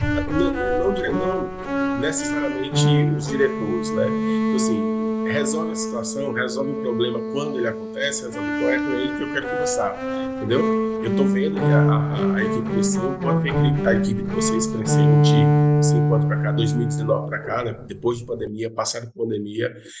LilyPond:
\new Staff \with { instrumentName = "double bass" } { \time 4/4 \tempo 4 = 110 d'8 cis'8 b4 fis4 cis'4 | d'4 d4 a2~ | a1~ | a2.~ a16 d'8.~ |
d'4~ d'16 b4 c'4 a8.~ | a16 g4 d4 g8 a8 g8 fis16~ | fis16 e8 d8 g4 a4 d8.~ | d1 | }